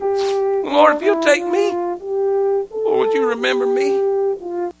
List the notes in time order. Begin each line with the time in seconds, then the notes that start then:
0.00 G4
0.70 D4
1.01 E4
1.31 F4
1.99 G4
2.71 A4
3.37 G4
4.40 F4